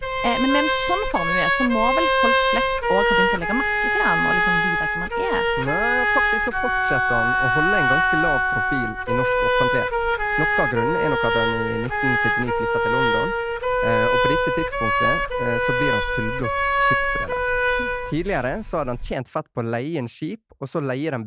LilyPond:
\new Staff \with { instrumentName = "oboe" } { \time 4/4 \tempo 4 = 106 c''2 cis''4 c''4~ | c''4 ais'4 gis'2~ | gis'4 ais'4 gis'4. fis'8~ | fis'1 |
b'4. ais'8 gis'4 ais'4~ | ais'4 gis'4 ais'2 | b'2 cis''4 b'4~ | b'4 cis''4. b'4. | }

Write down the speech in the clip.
Men med en sånn formue så må vel folk flest òg ha begynt å legge merke til han og liksom vite hvem han er. Nei, faktisk så fortsetter han å holde en ganske lav profil i norsk offentlighet. Noe av grunnen er nok at han i 1979 flytta til London, eh, og på dette tidspunktet eh, så blir han fullblods skipsreder. Mhm. Tidligere så hadde han tjent fett på å leie en skip, og så leie dem